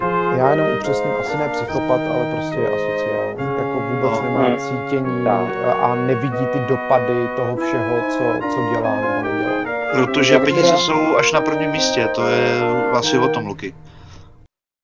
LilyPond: <<
  \new Staff \with { instrumentName = "trumpet" } { \time 4/4 \tempo 4 = 143 c''4 dis''4 f''2 | g''2 dis''2 | f''1 | cis''2. dis''4~ |
dis''2 gis''2 | ais''4 gis''4 g''4 f''4 | e''4 f''2 g''4~ | g''4 f''2 g''4 | }
  \new Staff \with { instrumentName = "horn" } { \time 4/4 gis'4 ais'4 c''4 ais'4~ | ais'2 c''2 | gis'1 | ais'2. b'4~ |
b'2. c''4 | ais'4 c''4 ais'8 c''8 d''4 | c''2 ais'2 | c''2 ais'2 | }
  \new Staff \with { instrumentName = "trombone" } { \time 4/4 f'4 dis'2 d'4 | dis'1 | cis'1~ | cis'4 fis'2.~ |
fis'2 e'2 | f'4 dis'8 f'8 g'8 gis'8 ais'8 gis'8 | g'4 f'2 dis'4~ | dis'2 d'4 ais4 | }
  \new Staff \with { instrumentName = "tuba" } { \time 4/4 f4 g4 gis4 ais4 | dis2 gis2 | cis1 | fis2. b4~ |
b2 e'4 dis'4 | d'4 c'8 d'8 dis'4 ais4 | c'4 f4 ais4 dis'8 d'8 | c'8 ais8 gis4 ais4 dis4 | }
>>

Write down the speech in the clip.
Já jenom upřesním, asi ne psychopat, ale prostě je asociál. Jako vůbec no. nemá hmm. cítění tak. a nevidí ty dopady toho všeho, co, co dělá nebo nedělá. Protože peníze teda... jsou až na prvním místě, to je asi o tom, Luky.